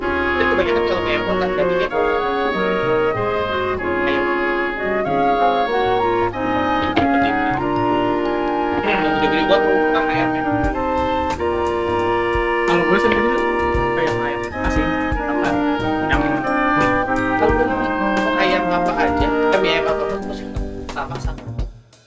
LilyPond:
<<
  \new Staff \with { instrumentName = "flute" } { \time 4/4 \tempo 4 = 95 cis''2. f''8 fis''8 | dis''2 cis''4. dis''8 | f''4 fis''8 ais''8 gis''4 f''8 fis''8 | ais''4 gis''4 g''2~ |
g''4 a''4 ais''2~ | ais''2. gis''4~ | gis''8 f''16 gis''16 g''2.~ | g''4 f''4. dis''4. | }
  \new Staff \with { instrumentName = "oboe" } { \time 4/4 gis'4 ais'4. c''8 cis''4~ | cis''4 c''4 gis'2 | cis''2 dis''4 gis'4 | ais'1~ |
ais'4 c''4 d''2~ | d''2. dis''4 | ais'2 d''4 g'4 | c''2 ais'2 | }
  \new Staff \with { instrumentName = "clarinet" } { \time 4/4 f'2 fis'4 gis'4 | ais'4 gis'8 fis'8 f'4. fis'8 | gis'4 fis'8 f'8 dis'4 cis'8 dis'8 | f'2 dis'2~ |
dis'2 f'2~ | f'2. dis'4 | d'16 f'16 d'8 dis'4 d'4 dis'4~ | dis'2 d'4 g'4 | }
  \new Staff \with { instrumentName = "bassoon" } { \time 4/4 cis'8 c'8 ais8 gis8 fis8 f8 dis8 cis8 | fis8 dis8 gis4 cis2 | cis'8 c'8 ais4 c'4 cis'4 | d'2 dis'4 dis4 |
dis'8 d'8 c'4 ais2~ | ais2. c'4 | d'4 dis'8 d'8 c'8 b8 c'8 ais8 | gis8 g8 gis8 f8 ais4 dis4 | }
>>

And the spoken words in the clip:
dan kebanyakan kalau mie ayam kotak dagingnya ayam. Ini betina yang gede-gede tuh ukuran ayamnya. Kalau gue sendiri kayak ayam asin bangka yang kuning kalau gue mau, mau ayam apa aja eh, mie ayam apa pun gue suka. Sama sama.